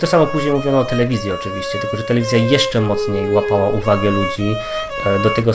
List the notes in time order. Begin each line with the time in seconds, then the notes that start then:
0.00 C#5
0.54 D#5
1.11 C#5
2.19 C5
2.76 G#4
3.83 C#5
4.38 D#5
4.89 C#5